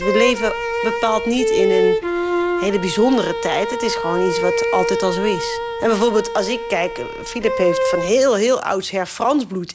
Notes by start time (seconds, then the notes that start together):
0.00 C5
0.33 A#4
1.37 A4
2.02 F4
2.68 A#4
7.42 C5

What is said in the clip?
We leven bepaald niet in een hele bijzondere tijd. Het is gewoon iets wat altijd al zo is. En bijvoorbeeld als ik kijk, Philip heeft van heel, heel oudsher Frans bloed.